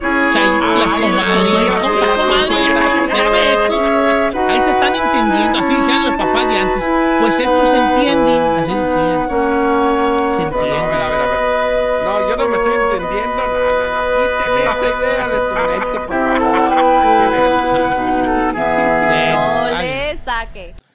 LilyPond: <<
  \new Staff \with { instrumentName = "flute" } { \time 4/4 \tempo 4 = 97 cis''2 dis''2 | cis''4 dis''4 e''4 fis''4 | gis''4 a''2 gis''4 | fis''4 gis''4 fis''2~ |
fis''4 dis''2. | cis''4 dis''2.~ | dis''2 e''8 fis''8 g''4 | fis''2 e''2 | }
  \new Staff \with { instrumentName = "oboe" } { \time 4/4 gis'4 cis''2 c''4 | gis'4 c''4 cis''4 b'4~ | b'4 cis''4 b'2~ | b'2. cis''4~ |
cis''4 b'2. | cis''4 b'2.~ | b'2 g'8 a'8 b'4~ | b'4. a'8 gis'2 | }
  \new Staff \with { instrumentName = "clarinet" } { \time 4/4 e'2 a'4 gis'8 fis'8 | e'4 gis'2 fis'4 | e'2 fis'4 e'4 | dis'4 e'4 dis'4 cis'4~ |
cis'4 fis'2.~ | fis'1~ | fis'2 e'2~ | e'4 dis'4 b2 | }
  \new Staff \with { instrumentName = "bassoon" } { \time 4/4 cis'8 b8 a8 gis8 fis4 gis4 | cis4 gis4 cis'4 dis'4 | e'8 dis'8 cis'4 dis'4 e'4 | b4 e4 b4 ais4~ |
ais4 b2. | ais4 b2.~ | b2 c'4 b8 a8 | b4 b,4 e2 | }
>>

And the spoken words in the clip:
Chayito, Ay, las comadres. ¿Cómo está, las comadre? Ay, ¿sabe estos? Ahí se están entendiendo. Así decían los papás de antes. Pues estos se entienden. Así decían. Se No, entienden. no, a ver, a ver, a ver. No, yo no me estoy entendiendo. No, no, no. Quiten Sí, esa idea de su mente, por favor. Nada que ver. Bueno, no le saque.